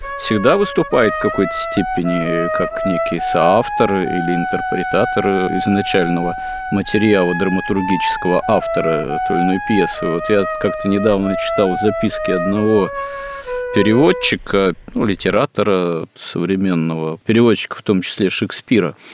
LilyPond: \new Staff \with { instrumentName = "flute" } { \time 4/4 \tempo 4 = 134 cis''2 dis''4 e''4 | fis''8 e''8 dis''4 e''4 fis''4 | gis''4 fis''2.~ | fis''2.~ fis''16 gis''8.~ |
gis''4~ gis''16 a''4 gis''8 fis''8 e''8.~ | e''16 fis''4 gis''4 dis''4.~ dis''16~ | dis''4 e''4 fis''8 e''8 dis''4 | cis''2 b'2 | }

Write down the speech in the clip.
всегда выступает в какой-то степени как некий соавтор или интерпретатор изначального материала драматургического автора той или иной пьесы. Вот я как-то недавно читал записки одного переводчика, ну, литератора современного, переводчика в том числе Шекспира,